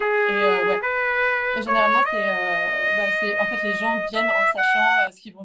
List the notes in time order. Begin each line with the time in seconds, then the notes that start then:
0.00 G#4
0.82 B4
1.66 C#5
2.05 D#5
4.14 E5
4.56 F#5